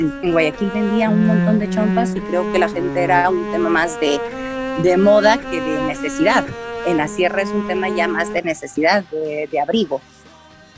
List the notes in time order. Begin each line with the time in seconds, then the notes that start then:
0.00 C#4
0.27 C4
0.54 A#3
1.06 F3
1.61 F#3
2.18 G#3
2.72 C#3
3.25 G#3
3.79 A#3
4.31 C4
4.88 C#4
5.43 C4
5.93 C#4
6.48 A#3
7.02 G#3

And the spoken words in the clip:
En, Guayaquil vendía un montón de chompas y creo que la gente era un tema más de, de moda que de necesidad. En la sierra es un tema ya más de necesidad, de, de abrigo.